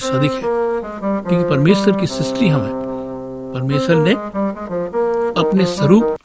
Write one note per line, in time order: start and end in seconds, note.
0.01 0.41 C4
0.41 0.81 A#3
0.81 1.00 G#3
1.00 1.21 G3
1.24 1.65 F3
1.66 2.07 G3
2.07 3.69 C3
3.69 3.89 C4
3.90 4.10 A#3
4.10 4.31 G#3
4.33 4.53 G3
4.54 4.68 G#3
4.68 4.89 F3
4.92 5.33 A#3
5.34 5.55 D#3
5.55 5.76 F3
5.76 5.96 G3
5.97 6.16 D#3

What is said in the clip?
से अधिक है। क्योंकि परमेश्वर की सृष्टि हम है। परमेश्वर ने अपने स्वरूप